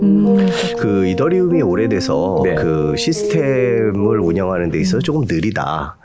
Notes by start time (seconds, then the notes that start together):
0.00 D#3
0.24 A#3
1.49 C4
2.32 A#3
3.13 G#3
3.54 G3
3.97 G#3